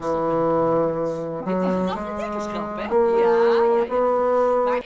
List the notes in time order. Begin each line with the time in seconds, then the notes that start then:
0.00 E3
1.45 F#3
1.94 G#3
2.89 A#3
3.88 B3